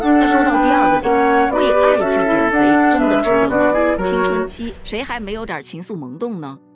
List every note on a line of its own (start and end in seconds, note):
0.00 0.27 D4
0.00 1.01 D4
0.00 0.50 A4
0.00 0.50 F#5
0.28 0.51 C#4
0.51 1.01 B3
0.51 1.02 B4
0.51 1.01 G5
1.02 1.48 A#3
1.02 1.52 C#4
1.02 1.52 C#5
1.02 1.51 F#5
1.48 1.98 B3
1.48 1.72 F#4
1.48 1.98 B4
1.48 2.01 D5
1.72 1.97 G4
1.98 2.47 C#4
1.98 2.25 F#4
1.98 2.97 A4
1.98 2.50 E5
2.25 2.50 E4
2.51 3.00 D4
2.51 3.26 D4
2.51 2.98 F#5
2.98 3.24 G#3
2.98 3.23 B4
2.98 3.48 E5
3.23 3.47 A#3
3.23 3.50 C#4
3.23 3.47 C#5
3.47 3.97 B3
3.47 3.72 D4
3.47 3.73 F#4
3.47 3.99 D5
3.72 3.97 E4
3.72 3.97 G#4
3.97 4.46 F#3
3.97 4.48 F#4
3.97 4.46 A#4
3.97 4.49 C#5